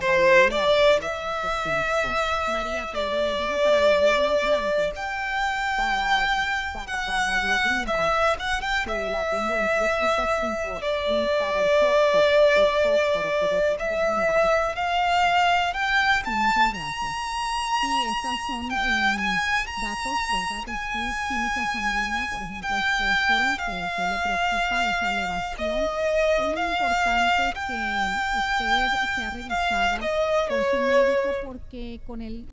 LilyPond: \new Staff \with { instrumentName = "violin" } { \time 4/4 \tempo 4 = 61 c''8 d''8 e''2 d''4~ | d''4 g''2 fis''4 | e''8 fis''16 g''16 e''2 d''4~ | d''2 e''4 f''4 |
g''8 a''8 ais''2 g''8 gis''8 | ais''4 gis''2 g''4 | f''2 dis''4 f''4 | g''2 f''8 dis''8 cis''4 | }